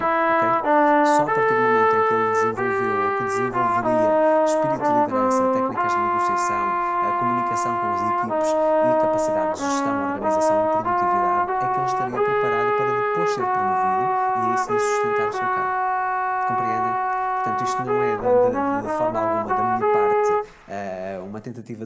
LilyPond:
\new Staff \with { instrumentName = "trombone" } { \time 4/4 \tempo 4 = 94 e'4 d'4 a'2 | g'4. f'8 dis'4. d'8 | c'4 f'2.~ | f'4 dis'2 cis'4 |
dis'4 f'4 fis'4 gis'4~ | gis'4 fis'2 gis'4 | fis'1 | gis'8 b8 cis'8 dis'8 e'8 fis'8 gis'4 | }